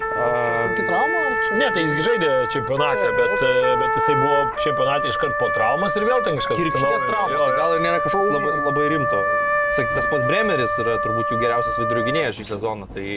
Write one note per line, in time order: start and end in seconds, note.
0.00 2.73 A4
2.76 3.62 B4
3.62 4.52 A4
4.55 6.36 D5
6.36 7.26 C#5
7.26 12.26 D5